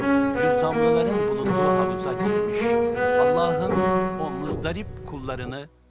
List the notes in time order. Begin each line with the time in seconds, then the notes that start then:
0.00 C#4
0.34 B3
0.72 A#3
1.10 G#3
1.48 F#3
2.23 G#3
2.60 A#3
2.95 B3
3.73 F#3